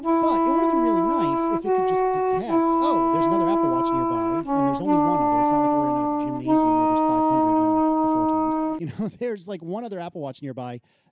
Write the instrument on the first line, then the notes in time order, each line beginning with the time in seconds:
saxophone
0.00 E4
1.61 F#4
2.44 E4
4.42 C#4
4.81 D4
6.41 D#4